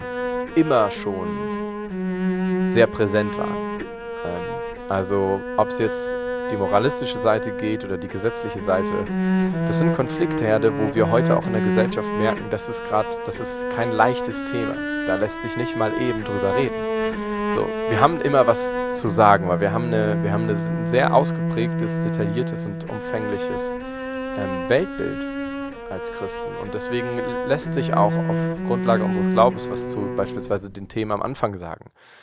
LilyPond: \new Staff \with { instrumentName = "cello" } { \time 4/4 \tempo 4 = 63 b8 ais8 gis4 fis4 gis4 | ais4 b2.~ | b8 ais8 gis8 fis8 e8 dis8 cis8 e8 | fis8 gis8 ais4 b4 cis'8 d'8 |
e'4 b8 a8 gis8 a8 b4 | e1 | b4 c'4 cis'4 ais4 | b4 e4 fis4 b,4 | }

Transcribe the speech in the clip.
immer schon sehr präsent waren. Ähm, also ob es jetzt die moralistische Seite geht oder die gesetzliche Seite, das sind Konfliktherde, wo wir heute auch in der Gesellschaft merken, das ist gerade, das ist kein leichtes Thema. Da lässt sich nicht mal eben drüber reden. So, wir haben immer was zu sagen, weil wir haben, eine, wir haben eine, ein sehr ausgeprägtes, detailliertes und umfängliches ähm, Weltbild als Christen. Und deswegen lässt sich auch auf Grundlage unseres Glaubens was zu beispielsweise den Themen am Anfang sagen.